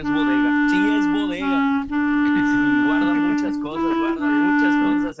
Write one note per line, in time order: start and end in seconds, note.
0.02 1.37 D4
1.37 1.84 C#4
1.89 3.71 D4
3.71 4.17 E4
4.17 5.10 D4